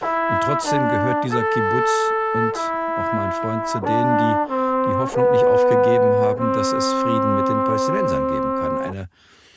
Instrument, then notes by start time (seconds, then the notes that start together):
trombone
0.02 E4
0.64 D4
1.30 A4
2.54 E4
3.84 D4
4.48 C4
5.13 B3
6.37 C4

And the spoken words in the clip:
Und trotzdem gehört dieser Kibbutz und auch mein Freund zu denen, die die Hoffnung nicht aufgegeben haben, dass es Frieden mit den Palästinensern geben kann. Eine,